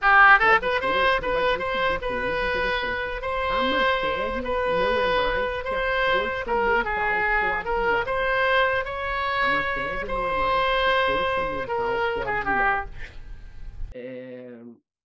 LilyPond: \new Staff \with { instrumentName = "oboe" } { \time 4/4 \tempo 4 = 149 g'4 a'8 b'8 c''4 b'4 | c''4 b'2. | c''2. b'4~ | b'2 c''2 |
ais'4 gis'2 ais'4 | c''2 cis''2~ | cis''4 c''2.~ | c''4 ais'4. gis'8 g'4 | }